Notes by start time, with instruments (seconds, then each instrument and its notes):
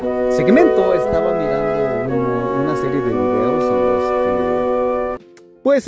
0.00 tuba B3, trombone B3, viola F#4, flute D#5
0.54 tuba A3
1.02 tuba G#3, viola G#4, flute E5
2.07 tuba A#3, trombone C#4, viola F#4, flute C#5
3.10 tuba B3, trombone B3, flute D5